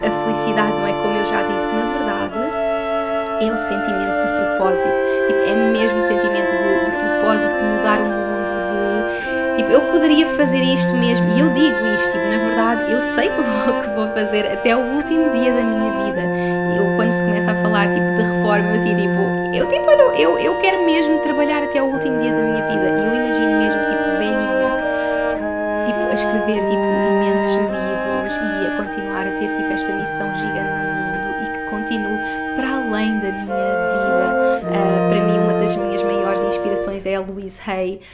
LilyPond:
<<
  \new Staff \with { instrumentName = "clarinet" } { \time 4/4 \tempo 4 = 52 d''2 e''4 f''4 | g''4 a''2 g''4~ | g''4 a''2. | g''2 a''2~ |
a''4 ais''2 g''4~ | g''2 gis''4 ais''4 | gis''4 g''2.~ | g''4 f''4 dis''4 d''4 | }
  \new Staff \with { instrumentName = "horn" } { \time 4/4 a'2 e''4. d''8 | c''2 d''2 | c''2. d''4~ | d''4 c''2.~ |
c''4 d''2 ais'4~ | ais'4 c''8 d''8 dis''2~ | dis''4 ais'2.~ | ais'4 c''4 ais'8 a'8 ais'4 | }
  \new Staff \with { instrumentName = "horn" } { \time 4/4 f'2 a'2 | g'4 f'2. | e'4 f'2.~ | f'4 e'4 f'2~ |
f'2. dis'4~ | dis'2~ dis'8 f'8 g'4 | dis'1~ | dis'4. c'8 f'2 | }
  \new Staff \with { instrumentName = "cello" } { \time 4/4 d4 d'4 cis'4 d'4 | e'4 f'8 e'8 d'8 c'8 ais4 | c'4 f4 f'8 e'8 d'8 c'8 | ais4 c'4 f2~ |
f4 ais2 dis4 | dis'8 d'8 c'8 ais8 gis4 g4 | c'8 d'8 dis'4 dis4 dis'4~ | dis'4 a4 f4 ais4 | }
>>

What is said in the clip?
a felicidade, não é como eu já disse, na verdade, é o sentimento de propósito, tipo, é mesmo o sentimento de, de propósito, de mudar o mundo, de tipo, eu poderia fazer isto mesmo, e eu digo isto, tipo, na verdade, eu sei que vou, que vou fazer até o último dia da minha vida. Eu, quando se começa a falar, tipo, de reforma, eu assim, tipo, eu, tipo, eu, eu quero mesmo trabalhar até o último dia da minha vida, e eu imagino mesmo, tipo, velhinha, tipo, a escrever tipo, imensos livros e a continuar a ter tipo, esta missão gigante no mundo e que continuo para além da minha vida. Uh, para mim, uma das minhas maiores inspirações é a Louise Hay,